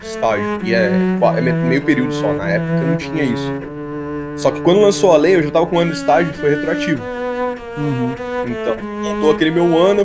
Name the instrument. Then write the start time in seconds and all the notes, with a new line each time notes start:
cello
0.01 A3
0.29 G#3
0.61 F#3
1.20 E3
1.82 D3
2.42 E3
3.00 C#3
3.64 D3
5.73 C#4
6.36 D4
6.97 B3
7.57 A#3
8.17 B3
8.48 A3
8.80 G#3
9.39 A#3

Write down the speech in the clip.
de estágio. E é, é me- meio período só. Na época não tinha isso. Só que quando lançou a lei, eu já tava com um ano de estágio e foi retroativo. Uhum. Então, contou aquele meu ano, eu